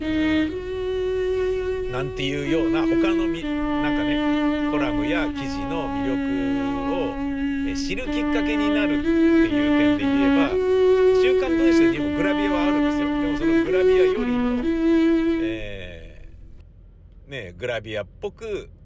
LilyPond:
\new Staff \with { instrumentName = "viola" } { \time 4/4 \tempo 4 = 123 dis'4 fis'2.~ | fis'4 e'2 d'4~ | d'2. cis'4~ | cis'1~ |
cis'8 d'2 e'4 d'8~ | d'8 cis'4 fis'2 e'8~ | e'8 d'2. e'8 | fis'4 b4 e'2 | }